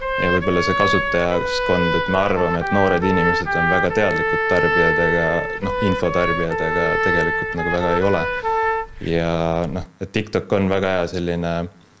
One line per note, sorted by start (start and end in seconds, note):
0.00 0.40 C5
0.40 1.27 C#5
1.30 2.35 B4
2.35 2.57 A4
2.60 3.01 G4
3.01 3.44 A4
3.45 3.88 G4
3.89 5.61 A4
5.61 6.03 B4
6.03 6.46 C#5
6.49 7.56 A4
7.56 7.78 G#4
7.79 8.00 A4
8.00 8.43 B4
8.43 8.86 A4